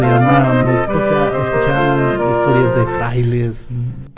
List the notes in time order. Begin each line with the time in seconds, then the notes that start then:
0.00 A3 F4 C5 F5
0.20 B3 D4 D5
0.42 C4 D#4 C5 D#5
0.63 F4 A4
0.86 G3 G4 B4 D5
1.29 C4 C5 D#5
1.51 A#3
1.73 A3 F4 F5
1.96 D#5
2.17 A#3 A#4 D5
2.61 F3 C5
2.85 A4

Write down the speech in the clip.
le llamábamos, pues ya escuchaban historias de frailes mm,